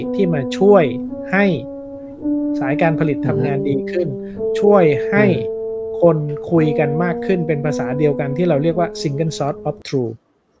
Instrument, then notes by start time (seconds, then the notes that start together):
tuba
0.00 B3
1.08 C#4
2.21 D4
3.26 G3
4.36 A3
6.55 A#3
7.63 B3
8.72 G#3